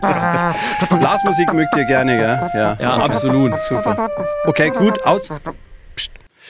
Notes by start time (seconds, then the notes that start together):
0.00 G5
0.32 G#5
0.93 G5
1.52 F5
2.77 D#5
3.09 D5
3.37 D#5
4.05 D5
4.65 C5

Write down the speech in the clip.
Blasmusik mögt ihr gerne, gell? Ja, Ja, absolut. super. Okay, gut, aus. Psst.